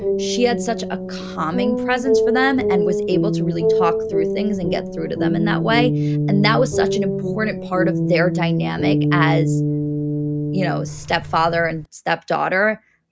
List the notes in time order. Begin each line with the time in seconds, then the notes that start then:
0.00 G3
0.49 F#3
1.52 B3
2.04 A3
2.58 G#3
3.09 E3
3.59 A3
4.10 G3
4.63 F#3
5.16 E3
5.68 D3
6.71 G3
7.22 F#3
7.74 E3
8.78 D3